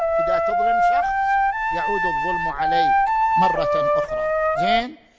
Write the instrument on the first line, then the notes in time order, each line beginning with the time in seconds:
flute
0.00 E5
0.51 F5
1.01 G5
1.51 A5
2.57 G5
3.06 A5
3.55 D5
4.07 D#5
4.55 F5